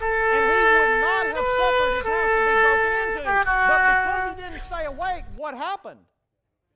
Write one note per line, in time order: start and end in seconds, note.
0.00 1.35 A4
1.35 2.04 B4
2.04 3.19 A4
3.24 3.44 G4
3.44 4.37 F#4